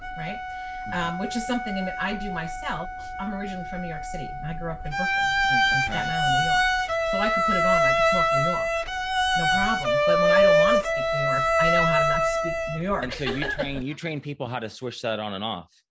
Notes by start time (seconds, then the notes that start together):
0.00 F#5
4.90 G5
5.91 F#5
6.88 E5
8.87 F#5
9.84 D5
10.84 E5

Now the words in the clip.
right? Mhm. Um, which is something that I do myself. I'm originally from New York City. I grew up in Brooklyn in Okay. Staten Island, New York. So I could put it on. I could talk New York, no problem. But when I don't want to speak New York, I know how to not speak New York. And so you train you train people how to switch that on and off.